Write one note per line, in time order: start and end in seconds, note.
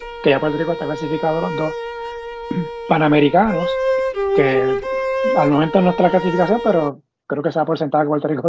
0.00 3.43 A#4
3.47 4.14 C5
4.14 4.82 G4
4.82 5.51 C5
5.53 6.90 A#4